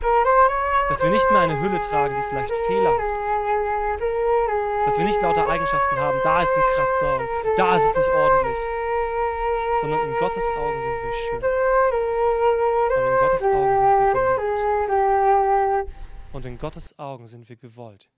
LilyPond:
\new Staff \with { instrumentName = "flute" } { \time 4/4 \tempo 4 = 121 ais'8 c''8 cis''4 c''4 gis'4~ | gis'4 ais'4 gis'2 | ais'4 gis'2 cis''4 | c''2~ c''8 ais'8 a'4 |
c''4 ais'2.~ | ais'2. c''4 | ais'2 c''4 g'4~ | g'8 c''8 gis'4 g'2 | }